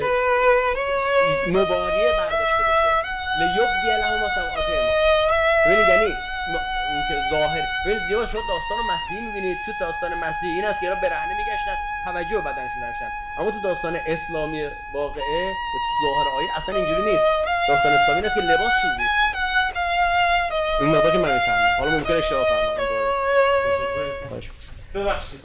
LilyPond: \new Staff \with { instrumentName = "violin" } { \time 4/4 \tempo 4 = 79 b'4 cis''4 dis''4 e''4 | fis''2 dis''4 e''4 | fis''2. ais''4 | gis''1~ |
gis''1 | ais''2 dis''4 f''4 | fis''4 gis''8 fis''8 f''4 dis''4 | f''8. fis''16 dis''4 cis''2 | }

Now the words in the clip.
مباریه برداشته بشه. لیبدی له ما سوعاته ما ببینید یعنی اون که ظاهر. ببینید دیگه شد داستان مسیحی می‌بینید تو داستان مسیحی این است که اینا برهنه میگشتن توجه بدنشون داشتن. اما تو داستان اسلامی واقعه یا تو ظاهر آیه اصلا اینجوری نیست. داستان اسلامی این است که لباس شور ریخت. این مقدار که من می‌فهمم. حالا ممکنه اشتباه فهمم من دوباره میگم. بزرگواری. ببخشید